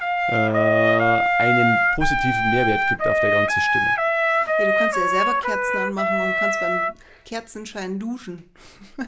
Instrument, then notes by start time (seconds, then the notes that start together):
trumpet
0.00 F5
0.53 D#5
0.99 F5
2.00 G5
2.99 D#5
3.47 G#5
3.97 E5
4.46 D#5
4.92 C#5
5.43 B4
5.97 E5